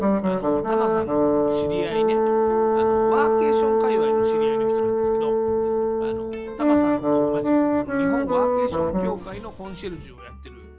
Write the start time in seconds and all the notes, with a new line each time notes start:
0.00 G3
0.22 F#3
0.41 D3
0.63 A3
1.05 D3
1.89 A3
6.58 D4
7.00 D3
7.42 D4
7.87 C#4
8.26 B3
8.71 E3
8.92 F#3